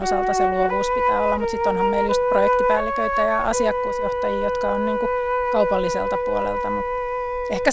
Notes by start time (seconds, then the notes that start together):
0.01 F#4
0.69 B4
1.39 A#4
2.08 B4
2.77 C#5
3.51 B4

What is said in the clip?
osalta se luovuus pitää olla, mutta sitten onhan meillä just projektipäälliköitä ja asiakkuusjohtajia, jotka on niinku kaupalliselta puolelta, mutta ehkä